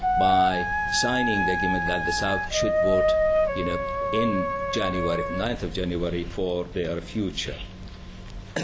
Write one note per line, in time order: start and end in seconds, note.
0.00 0.49 F#5
0.49 2.49 G#5
2.50 3.47 D#5
3.47 5.47 C#5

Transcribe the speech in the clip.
by signing the agreement that the South should vote, you know, in January, 9th of January, for their future.